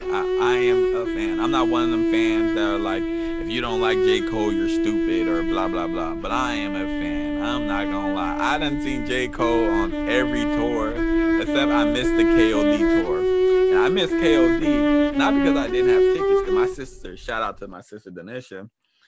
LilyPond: \new Staff \with { instrumentName = "viola" } { \time 4/4 \tempo 4 = 115 fis'2 e'2~ | e'2. fis'4 | e'1 | d'1~ |
d'2 e'4 d'4~ | d'4 e'4 d'4 e'4 | d'8 e'8 fis'2 e'4 | d'4 cis'4 fis'4 g'8 fis'8 | }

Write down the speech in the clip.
I, I am a fan. I'm not one of them fans that are like, if you don't like J. Cole, you're stupid or blah blah blah. But I am a fan. I'm not gonna lie. I done seen J. Cole on every tour except I missed the KOD tour, and I missed KOD not because I didn't have tickets. Because my sister, shout out to my sister Denisha,